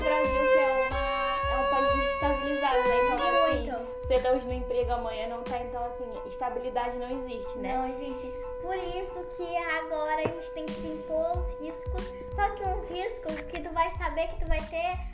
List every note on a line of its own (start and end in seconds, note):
0.00 0.91 C5
0.91 2.71 C#5
2.71 3.17 B4
3.18 3.62 C#5
3.62 13.62 B4